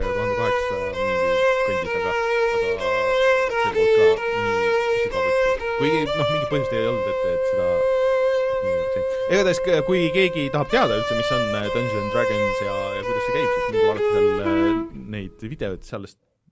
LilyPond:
\new Staff \with { instrumentName = "violin" } { \time 4/4 \tempo 4 = 129 b'2 c''2 | ais'2 c''4. ais'8 | a'4 ais'2 c''4 | ais'4 d''4 c''2~ |
c''1~ | c''2. d''4~ | d''4 c''2. | b'4. a'8 gis'4 e'4 | }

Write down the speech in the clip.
tuhande kaheksasaja mingi kandis, aga aga see polnud ka nii sügavuti. kuigi noh, mingit põhjust ei olnud, et, et seda et nii oleks läinud. igatahes, kui keegi tahab teada üldse, mis on äh, Dungeons and Dragons ja, ja kuidas see käib, siis minge vaadake seal äh, neid videoid, sellest